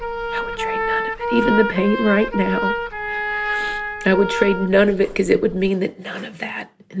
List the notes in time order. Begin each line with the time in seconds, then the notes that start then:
0.00 A#4
0.57 A4
1.19 A#4
1.74 C5
2.31 A#4
2.91 G#4
4.11 A#4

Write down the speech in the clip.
I would trade none of it, even the pain right now. I would trade none of it because it would mean that none of that in